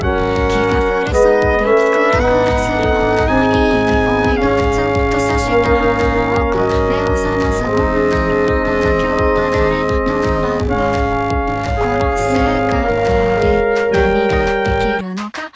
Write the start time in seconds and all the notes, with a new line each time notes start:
0.00 F#3 C#4 A#4 F#5
1.10 G#3 B3 B4 D#5
1.62 A3 C#4 E5
2.17 B3 D#4 F#5
2.75 A4
3.27 C4 G#4 G#5
4.35 C#4 F5
5.46 A#3 A#4
6.55 F#3 D#5
7.65 G#3 C4 G#4
10.65 C#4 F5
11.74 G#4 C#5
12.28 C4
12.82 A#3 A#4
13.34 G#3
13.89 G3 G5